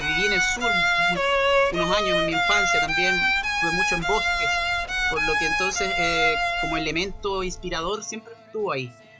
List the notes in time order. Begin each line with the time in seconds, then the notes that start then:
0.00 F#5
0.60 F5
1.15 C#5
1.73 D#5
2.31 F5
2.87 G5
3.43 G#5
4.01 F5
4.87 F#5
5.15 G#5
5.75 F5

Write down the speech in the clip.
Viví en el sur unos años en mi infancia también. Estuve mucho en bosques. Por lo que entonces, eh, como elemento inspirador, siempre estuvo ahí.